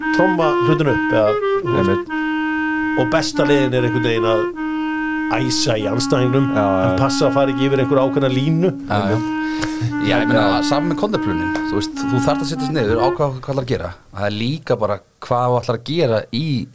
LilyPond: \new Staff \with { instrumentName = "clarinet" } { \time 4/4 \tempo 4 = 146 dis'4 f'4 dis'4 gis'8 g'8 | f'4 dis'2. | d'4 dis'4 f'4 dis'4~ | dis'2 cis'2~ |
cis'1~ | cis'2 dis'2 | d'2. dis'4~ | dis'4 cis'4. c'8 cis'16 dis'16 f'8 | }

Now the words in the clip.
tromma hlutinu upp eða, og besta leiðin er einhvern veginn að æsa í anstæðingnum en passa að fara ekki yfir einhver ákveðna línu. Já, já. Já, ég meina, saman með kondaplunin þú veist, þú þarft að setjast niður ákvað hvað það að gera það er líka bara hvað þú ætlar að gera í